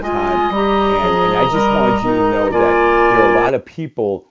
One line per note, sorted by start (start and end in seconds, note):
0.00 0.49 G#3
0.00 0.52 F4
0.00 2.51 D#5
0.00 0.52 G#5
0.49 0.99 G3
0.49 0.99 G4
0.49 2.52 A#5
0.99 1.50 F3
0.99 1.49 G#4
1.50 2.02 G3
1.50 2.00 A#4
2.02 2.51 D#3
2.02 2.51 D#4
2.51 3.49 A#3
2.51 3.49 F4
2.51 3.49 D5
2.51 3.49 G#5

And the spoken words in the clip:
time. And and I just wanted you to know that there are a lot of people